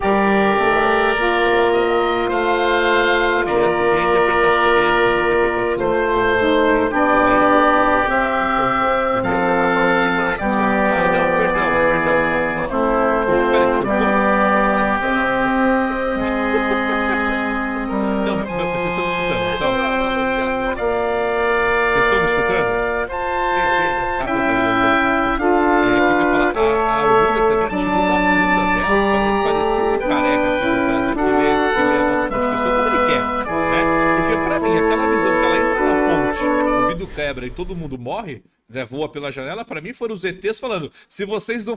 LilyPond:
<<
  \new Staff \with { instrumentName = "oboe" } { \time 4/4 \tempo 4 = 52 d''4. dis''8 f''4 d''4~ | d''4 c''4 d''4 e''4 | f''4 d''2 c''4 | d''4 dis''2. |
gis''4 g''4 f''2 | a''4 g''4 f''4 e''4 | a''4 ais''4 g''4 fis''4 | e''4 d''4 cis''4 b'8 cis''16 d''16 | }
  \new Staff \with { instrumentName = "oboe" } { \time 4/4 ais'2 c''4 ais'4~ | ais'4 c''4 g'2 | a'4 g'4 gis'4 e'8 c'8 | g'2 gis'4. ais'8 |
c''2 d''2 | c''4 e''4 a'8 b'8 cis''4 | d''2 b'4 a'4 | b'4 gis'4 a'2 | }
  \new Staff \with { instrumentName = "saxophone" } { \time 4/4 g'4 f'2.~ | f'4. dis'8 d'4 c'4~ | c'4 b2 c'8 f'8 | b4 c'2. |
f'1~ | f'4 e'4 f'4 a'4 | d'4 g'4 d'8 e'8 fis'8 d'8 | b4 e'2 fis'8 d'8 | }
  \new Staff \with { instrumentName = "bassoon" } { \time 4/4 g8 a8 ais4 a4 ais4~ | ais4 a4 b4 c'4 | f4 g8 f8 e4 a4 | g4 c'4 gis4. g8 |
f4 c'4 ais2 | f'4 cis'4 d'4 a4 | fis4 g8 a8 b8 cis'8 d'8 b8 | gis4 e4 a8 b8 d'8 b8 | }
>>